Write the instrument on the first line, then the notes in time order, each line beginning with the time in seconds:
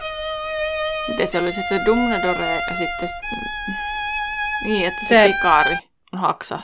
violin
0.00 D#5
1.32 F5
3.22 G#5
5.16 G5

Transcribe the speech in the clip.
miten se oli se Dumbledore ja sitten niin, että se, se pikari on haksahtanut.